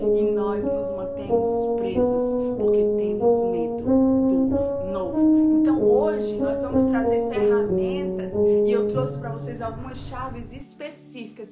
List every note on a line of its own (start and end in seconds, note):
0.00 0.62 G#3
0.62 1.26 C#4
1.29 1.93 A#3
1.94 2.57 B3
2.57 3.20 G#3
3.20 3.84 A#3
3.85 4.49 C4
4.51 5.12 C#4
5.12 5.76 D#4
5.79 6.38 G#3
6.38 6.70 C#4
6.72 7.03 C4
7.03 7.34 A#3
7.34 7.66 G#3
7.69 8.32 F#3
8.32 8.94 G#3
8.94 9.58 C#3